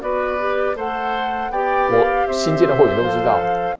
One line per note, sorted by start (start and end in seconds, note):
0.00 0.75 B3
0.00 0.38 F#4
0.00 0.76 B4
0.00 0.76 D5
0.39 0.75 G4
0.75 1.49 A3
0.75 1.50 A4
0.75 1.51 C5
0.75 1.51 F#5
1.49 2.24 B3
1.49 3.02 G4
1.49 2.27 D5
1.49 1.89 G5
1.90 2.26 F5
2.26 3.00 C4
2.26 3.75 C5
2.26 3.01 E5
3.00 3.75 F3
3.00 3.75 A4
3.00 3.75 F5